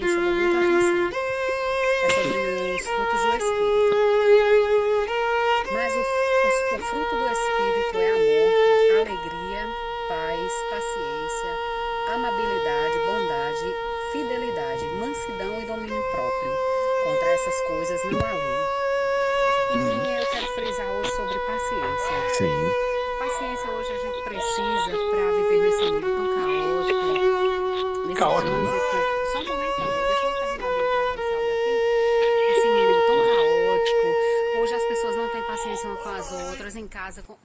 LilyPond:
\new Staff \with { instrumentName = "violin" } { \time 4/4 \tempo 4 = 53 f'4 c''4. ais'8 gis'4~ | gis'8 ais'8 c''4 ais'4 a'4 | ais'1~ | ais'2 c''2 |
cis''2 b'2~ | b'4. ais'8 gis'4 fis'4~ | fis'4 b'4 cis''4 b'8 ais'8~ | ais'1 | }